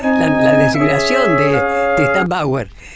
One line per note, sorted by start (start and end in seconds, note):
0.00 0.77 C4
0.00 0.75 D#4
0.00 0.76 D#5
0.00 0.74 G#5
0.74 2.26 G#4
0.74 2.26 C#5
0.74 1.49 E5
0.80 2.26 C#4
1.52 2.26 F5